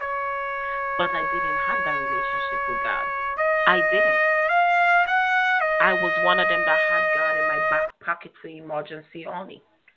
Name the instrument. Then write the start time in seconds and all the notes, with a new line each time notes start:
trumpet
0.00 C#5
3.37 D#5
4.49 F5
5.07 F#5
5.60 D#5